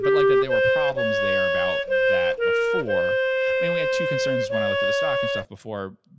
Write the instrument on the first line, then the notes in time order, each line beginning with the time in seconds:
clarinet
0.00 G4
0.46 C5
0.95 C#5
1.88 C5
2.37 A#4
2.86 C5
4.49 C#5